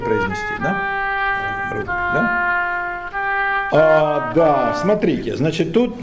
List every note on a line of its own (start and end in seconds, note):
0.00 0.28 A#4
0.28 0.59 G#4
0.59 1.84 G4
1.86 3.11 F4
3.12 3.74 G4
3.74 4.02 F4
4.02 4.33 D#4
4.36 4.99 D4